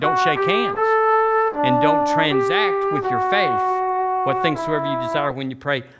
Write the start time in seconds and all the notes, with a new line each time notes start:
0.02 F#4
0.36 G4
0.76 A4
1.52 D4
2.30 G4
3.03 F#4
4.54 E4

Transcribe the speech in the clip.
Don't shake hands. And don't transact with your faith what things soever you desire when you pray,